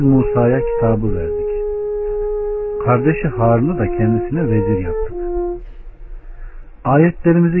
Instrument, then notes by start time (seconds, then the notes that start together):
horn
0.00 G#4
0.46 A#4
1.03 G#4
3.29 F#4
3.55 F4
4.34 A#4
4.83 A4
5.10 F4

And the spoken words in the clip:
Musa'ya kitabı verdik. Kardeşi Harun'u da kendisine vezir yaptık. Ayetlerimizi